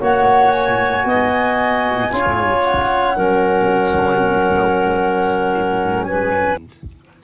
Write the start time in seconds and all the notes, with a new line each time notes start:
0.00 A#3 F#4 C#5 F#5
0.51 G#5
1.05 B3 D#5
2.12 C#4 F4 C#5
2.62 F#5
3.16 F#3 C#4 A#4
6.04 B4 G#5